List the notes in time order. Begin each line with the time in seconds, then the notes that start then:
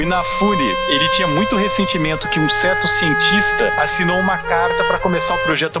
0.02 C5
2.22 G#4
4.43 A#4
4.99 C5